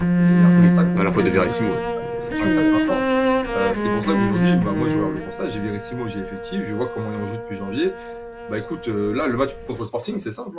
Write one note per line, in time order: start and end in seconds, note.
0.00 1.13 F3
1.16 2.31 A#3
2.31 2.87 D#4
2.87 3.45 C4
3.45 3.74 A#3
3.74 4.03 G#3
4.05 4.33 G3
4.33 4.62 F3
4.63 5.19 D#3
5.19 9.80 A#3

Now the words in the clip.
C'est un constat. pas la faute de Verissimo. Un certain temps. Euh, c'est pour ça qu'aujourd'hui, bah, moi, je regarde le constat, j'ai Verissimo, j'ai effectif, je vois comment il en joue depuis janvier. Bah écoute, euh, là, le match contre le Sporting, c'est simple.